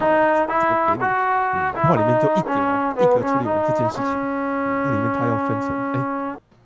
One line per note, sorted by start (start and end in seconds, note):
0.00 0.48 D#4
0.48 0.97 E4
1.00 1.74 F#4
1.75 1.95 E4
1.95 2.45 D#4
2.47 2.95 C#4
2.95 3.20 B3
3.20 3.44 C#4
3.44 3.94 D#4
3.95 6.38 C#4